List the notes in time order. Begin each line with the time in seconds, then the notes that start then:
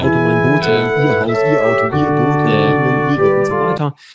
0.00 E3 E4 G#4 G#5
0.61 A3 A4 F#5
0.94 B4
1.28 A4 C#5 E5
1.61 G4
1.88 D3 F#4 A4 D5
3.16 G3 G4 B4
3.49 F4 A4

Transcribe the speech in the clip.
Auto, mein Boot, ja. sondern ihr Haus, ihr Auto, ihr Boot, ja, Ihnen, ihre und so weiter.